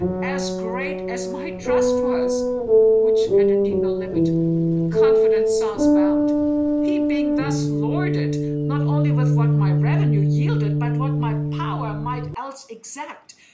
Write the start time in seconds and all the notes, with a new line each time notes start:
0.00 F#3
1.65 B3
2.66 A3
3.29 G3
3.70 F#3
4.12 E3
4.92 A3
5.77 D4
7.39 D3